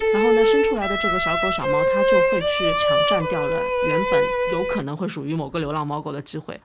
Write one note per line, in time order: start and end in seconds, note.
0.00 0.77 A4
0.81 1.61 E5
1.61 2.40 C5
2.40 3.20 D5
3.20 4.80 B4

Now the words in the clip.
然后呢，生出来的这个小狗小猫，它就会去抢占掉了原本有可能会属于某个流浪猫狗的机会。